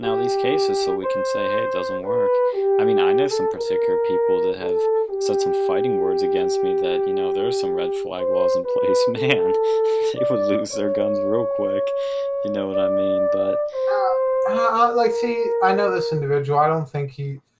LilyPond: \new Staff \with { instrumentName = "horn" } { \time 4/4 \tempo 4 = 118 g'2 c''2 | b'4 g'4. a'8 ais'4~ | ais'4 a'4 g'2~ | g'1 |
c''4 b'4 a'2 | d''4 cis''2.~ | cis''4 d''2 c''4~ | c''4 ais'2. | }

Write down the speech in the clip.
now these cases so we can say, hey, it doesn't work. I mean, I know some particular people that have said some fighting words against me that, you know, there are some red flag laws in place, man, they would lose their guns real quick. You know what I mean? But uh, like, see, I know this individual. I don't think he.